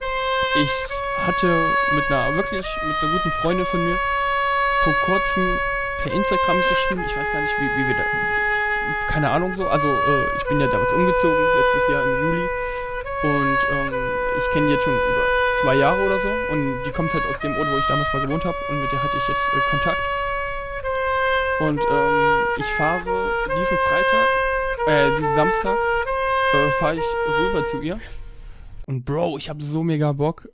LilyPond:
\new Staff \with { instrumentName = "oboe" } { \time 4/4 \tempo 4 = 69 c''4 cis''2 dis''4 | cis''2. c''4 | gis'2. cis''4 | b'2. cis''4 |
b'2.~ b'8 cis''8 | dis''4 cis''2. | c''4 ais'4 gis'8 ais'8 c''4~ | c''8 ais'8 a'8 ais'8 c''4 ais'4 | }